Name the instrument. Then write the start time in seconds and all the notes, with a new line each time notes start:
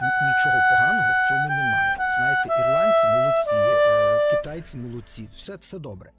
clarinet
0.00 F#5
1.48 G5
1.97 F#5
2.47 E5
3.45 D5